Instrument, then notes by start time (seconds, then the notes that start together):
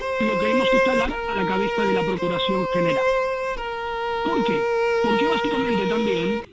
violin
0.00 C5
1.08 A#4
2.17 C5
3.56 A#4